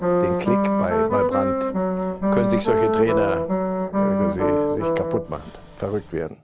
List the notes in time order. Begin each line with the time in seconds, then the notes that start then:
0.00 F3
0.44 G3
0.89 A3
1.08 B3
1.30 C4
1.73 F#3
2.21 G3
2.64 A3
3.05 E3
3.47 F#3
3.92 G3
4.37 D3
4.79 E3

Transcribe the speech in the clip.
den Klick bei, bei Brandt können sich solche Trainer können sie sich kaputt machen, verrückt werden.